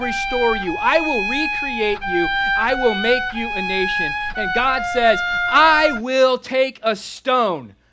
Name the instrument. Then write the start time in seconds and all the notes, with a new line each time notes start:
oboe
0.00 G5
0.66 G#5
2.01 G5
2.66 F#5
3.34 G#5
4.34 F#5
4.66 F5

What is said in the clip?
restore you. I will recreate you. I will make you a nation. And God says, I will take a stone